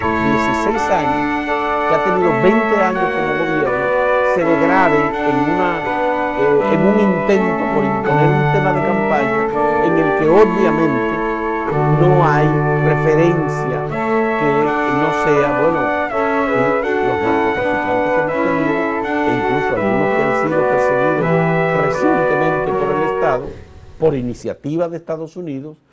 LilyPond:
<<
  \new Staff \with { instrumentName = "trumpet" } { \time 4/4 \tempo 4 = 82 cis''4 fis''2 e''4 | fis''4 d''4 e''4 fis''4~ | fis''4 e''2 fis''4 | e''4 d''4 cis''2 |
d''2. e''4 | fis''4 b'8 fis''8 e''4 fis''4~ | fis''4 e''4 fis''4 e''4 | d''4 e''4 d''4 cis''4 | }
  \new Staff \with { instrumentName = "flute" } { \time 4/4 a'2 d''4 cis''4~ | cis''4 b'4 a'2 | b'2 a'2 | ais'8 a'4 g'8 a'2~ |
a'2. cis''4 | d''2 cis''8 b'8 a'4 | b'4. a'4. b'4~ | b'2. ais'4 | }
  \new Staff \with { instrumentName = "saxophone" } { \time 4/4 e'4 d'4 a'2 | fis'2 e'4 d'4~ | d'2 cis'4 d'4~ | d'8 cis'8 d'4 e'2 |
fis'2. a'4~ | a'4 d'4 a'8 gis'8 fis'8 e'8 | d'4 e'4 d'8 fis'8 g'4 | fis'4 g'4 fis'2 | }
  \new Staff \with { instrumentName = "double bass" } { \time 4/4 a4 d'2 a4 | ais4 b4 cis'4 d'4 | b4 g4 a8 g8 d4 | g8 a8 ais4 a2 |
d2. a4 | d'4 b4 cis'4 d'8 cis'8 | b4 cis'4 d'4 g8 a8 | b4 e4 b4 fis4 | }
>>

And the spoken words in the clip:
16 años, que ha tenido 20 años como gobierno, se degrade en, una, eh, en un intento por imponer un tema de campaña en el que obviamente no hay referencia que no sea, bueno, aquí los narcotraficantes que hemos tenido, e incluso algunos que han sido perseguidos recientemente por el Estado, por iniciativa de Estados Unidos,